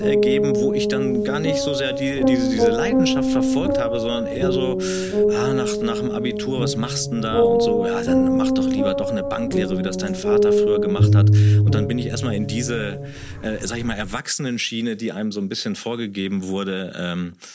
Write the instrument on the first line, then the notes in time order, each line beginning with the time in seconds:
tuba
0.00 G#3
1.43 C#4
2.21 C4
2.58 A#3
2.90 C4
3.65 C#4
4.39 F#3
5.11 G#3
6.57 C#3
7.33 A#3
8.06 C4
8.77 C#4
9.51 F#3
10.23 G#3
10.98 G#2
11.68 C#3